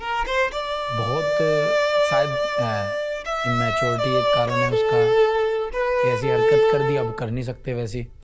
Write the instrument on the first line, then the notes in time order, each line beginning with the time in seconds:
violin
0.00 A#4
0.26 C5
0.51 D5
3.25 E5
3.98 D5
4.49 C#5
4.71 A4
5.72 B4
6.21 A4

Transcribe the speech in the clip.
बहुत, शायद इमेच्योरिटी एक कारण है उसका, कि ऐसी हरकत कर दी, अब कर नहीं सकते वैसी।